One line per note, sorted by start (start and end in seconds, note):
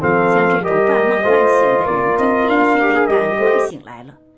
0.00 0.62 F3
0.00 0.62 C4
0.00 0.62 A4
0.00 0.64 F5
0.62 1.24 G3
0.62 1.24 G4
0.62 1.22 A#4
0.62 1.86 D#5
1.22 1.85 A3
1.22 2.79 F4
1.22 1.83 C5
1.83 2.18 A#3
1.83 3.37 A#4
1.83 2.17 D5
2.18 2.48 C4
2.18 2.49 D#5
2.49 3.08 D4
2.49 3.06 F5
2.79 2.95 G4
2.95 3.09 G#4
3.06 3.38 G3
3.06 3.70 G4
3.06 3.68 D#5
3.38 3.69 A3
3.38 3.69 C5